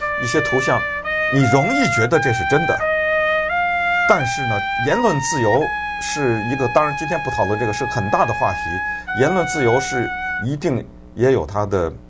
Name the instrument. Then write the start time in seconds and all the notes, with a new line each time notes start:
trumpet
0.00 D5
1.03 D#5
1.40 F5
2.13 G5
2.79 D#5
3.49 F5
4.18 G5
4.89 A#5
5.60 G#5
9.06 F#5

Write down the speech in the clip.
一些图像，你容易觉得这是真的。但是呢，言论自由是一个，当然今天不讨论这个是很大的话题。言论自由是一定也有它的。